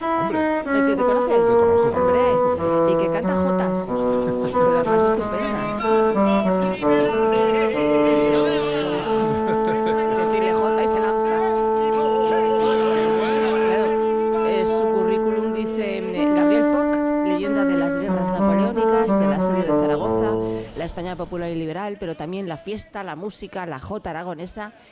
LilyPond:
\new Staff \with { instrumentName = "bassoon" } { \time 4/4 \tempo 4 = 93 e'8 dis'8 cis'8 b8 ais4 b4 | e4 fis4 b,4 b8 a8 | gis4 a8 g8 fis8 d8 a4 | d2 a2~ |
a1~ | a1~ | a4 d'2 cis'4 | fis8 g8 a8 g8 fis8 d8 a,4 | }